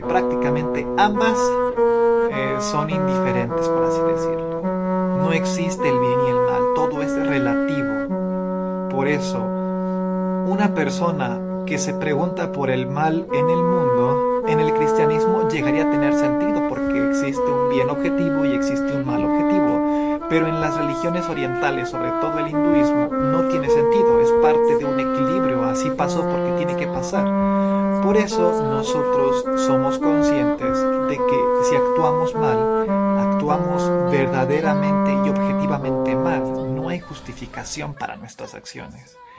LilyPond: \new Staff \with { instrumentName = "bassoon" } { \time 4/4 \tempo 4 = 52 b,4 b8 ais8 gis8 fis8 e4 | fis4 b4 cis'4 fis4~ | fis2.~ fis8 b8~ | b8 a4 d'4 cis'8 b8 cis'8~ |
cis'8 d'4 e'4 f'8 e'8 d'8 | c'8 ais4 c'4 f4 g8~ | g8 a8 b8 c'8 d'8 c'8 b4 | a8 g8 f4 g4 c4 | }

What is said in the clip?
prácticamente ambas eh, son indiferentes, por así decirlo. No existe el bien y el mal, todo es relativo. Por eso, una persona que se pregunta por el mal en el mundo, en el cristianismo llegaría a tener sentido porque existe un bien objetivo y existe un mal objetivo. Pero en las religiones orientales, sobre todo el hinduismo, no tiene sentido, es parte de un equilibrio, así pasó porque tiene que pasar. Por eso nosotros somos conscientes de que si actuamos mal, actuamos verdaderamente y objetivamente mal, no hay justificación para nuestras acciones.